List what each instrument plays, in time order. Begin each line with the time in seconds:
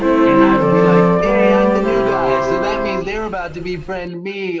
0.00 cello A3, trombone C4, viola E4, flute C5
0.30 cello G3
0.59 cello F3, viola A4, flute D5
1.23 cello G3, trombone B3, viola G4
1.82 cello C3, trombone E4, flute C5